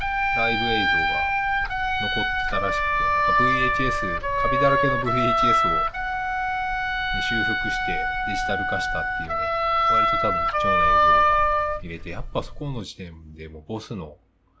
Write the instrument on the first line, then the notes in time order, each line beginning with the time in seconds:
oboe
0.00 G5
1.69 F#5
2.52 D5
4.21 C#5
5.05 E5
5.93 F#5
9.28 E5
10.52 D5